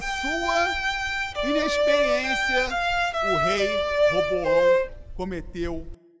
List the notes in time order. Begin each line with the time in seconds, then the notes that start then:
0.00 G5
1.34 D5
2.22 G5
2.70 F5
3.13 E5
3.57 D5
4.43 C5